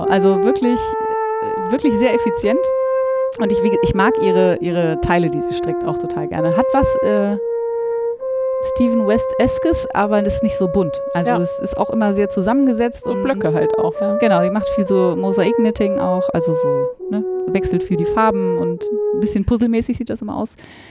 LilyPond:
\new Staff \with { instrumentName = "horn" } { \time 4/4 \tempo 4 = 99 g'4 a'2 ais'4 | c''4. ais'4 a'4 f'8~ | f'2~ f'8 c''4. | ais'4. c''2~ c''8~ |
c''8 cis''2.~ cis''8~ | cis''4. b'8 a'4 d''4 | cis''8 b'8 ais'4 cis''4 b'4 | fis'4. gis'8 ais'4 gis'4 | }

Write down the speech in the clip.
Also wirklich, äh, wirklich sehr effizient. Und ich, ich mag ihre, ihre Teile, die sie strickt, auch total gerne. Hat was äh, Stephen West-eskes, aber das ist nicht so bunt. Also Ja. es ist auch immer sehr zusammengesetzt. So und, Blöcke halt auch, ja. Genau, die macht viel so Mosaik-Knitting auch, also so, ne, wechselt viel die Farben und ein bisschen puzzelmäßig sieht das immer aus.